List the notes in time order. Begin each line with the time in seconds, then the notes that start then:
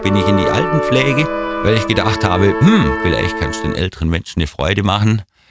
0.00 D3 F#4 A4 D5
0.93 G#3 E4 B4
1.88 A3 A4 C#5